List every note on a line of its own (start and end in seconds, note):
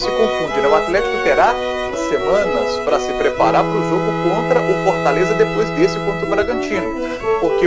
0.00 0.46 B3
0.00 0.46 F#4
0.00 0.93 B4
0.00 0.47 D#5
0.46 0.94 G#3
0.46 0.95 G#4
0.46 0.95 E5
0.93 1.42 A#3
0.93 1.93 F#4
0.93 1.41 C#5
0.93 1.43 F#5
1.43 1.89 B3
1.43 2.15 B4
1.43 1.91 D#5
1.89 2.37 C#4
1.89 2.16 E4
1.89 2.87 E5
2.16 2.40 F#4
2.16 2.41 A#4
2.40 3.36 B3
2.40 2.86 G#4
2.40 6.72 B4
2.86 3.34 F#4
2.86 3.35 D#5
3.35 6.23 E3
3.35 6.23 G#4
3.35 7.66 E5
6.23 6.47 E4
6.23 6.46 G4
6.46 6.73 D4
6.46 6.68 F#4
6.68 7.16 E4
6.68 6.96 A4
6.74 6.95 C#4
6.95 7.19 B3
6.95 7.20 B4
7.20 7.66 A3
7.20 7.44 A4
7.20 7.43 C#5
7.43 7.66 G4
7.43 7.66 B4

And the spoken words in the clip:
se confunde, né? O Atlético terá semanas para se preparar para o jogo contra o Fortaleza depois desse contra o Bragantino. Porque